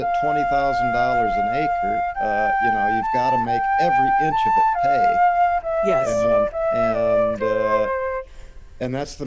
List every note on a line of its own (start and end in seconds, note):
0.00 2.14 F5
2.14 3.01 G5
3.02 3.45 A5
3.46 4.31 G5
4.31 4.74 A5
4.74 5.61 F5
5.62 6.06 E5
6.06 6.49 D5
6.52 6.93 E5
6.93 7.37 D5
7.39 8.26 C5